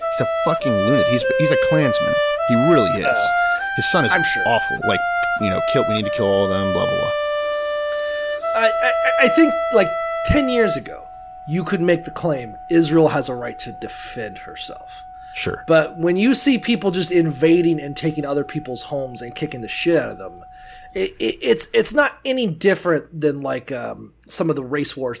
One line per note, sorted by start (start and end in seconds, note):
0.00 0.60 E5
0.60 1.20 D5
1.21 1.81 C5
1.81 2.37 D5
2.37 2.97 E5
3.02 3.58 F5
3.58 4.78 G5
4.80 5.39 F5
5.39 5.99 E5
6.01 8.40 D5
8.40 10.79 E5
10.79 20.99 F#5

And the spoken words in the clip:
He's a fucking lunatic. He's he's a Klansman. He really is. Oh. His son is I'm sure. awful. Like you know, kill. We need to kill all of them. Blah blah blah. I, I, I think like 10 years ago, you could make the claim Israel has a right to defend herself. Sure. But when you see people just invading and taking other people's homes and kicking the shit out of them, it, it, it's it's not any different than like um, some of the race wars